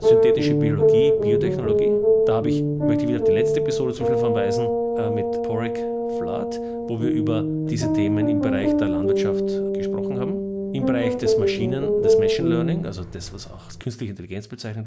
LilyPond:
\new Staff \with { instrumentName = "tuba" } { \time 4/4 \tempo 4 = 150 a4 d4 a4 gis8 fis8 | gis4 a4 d4 d'4 | a2 ais2~ | ais1~ |
ais4. dis2 dis'8~ | dis'8 d'8 c'8 d'4 g4.~ | g2. c'8 b8 | a8 g8 fis8 gis8 a4 e4 | }